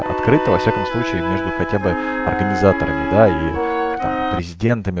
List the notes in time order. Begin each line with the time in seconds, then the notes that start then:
0.00 D#4 F#4 B4 A5
0.89 E4 G#5
1.78 C4 D#4 G#4
2.22 F#5
2.63 C#4 E4 G#5
3.52 A#3 C#5 F#5
3.98 C4 D#4 D#5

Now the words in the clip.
открыто, во всяком случае, между хотя бы организаторами, да, и там президентами,